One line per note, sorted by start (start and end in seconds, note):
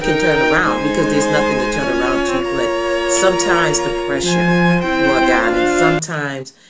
0.00 0.60 D#4
0.00 1.82 D#4
0.00 0.61 A#4
0.00 0.60 G5
0.63 1.83 G#3
0.63 1.79 C5
0.63 2.43 G#5
1.79 2.27 C#4
1.79 4.84 F4
1.79 4.19 C#5
2.27 2.42 C4
2.42 4.22 A#3
2.42 4.23 A#5
4.22 4.83 F3
4.22 5.99 C5
4.22 4.81 G#5
4.81 5.43 C4
4.81 5.41 E4
4.81 5.41 G5
5.41 5.99 D4
5.41 5.99 F4
5.41 5.99 F5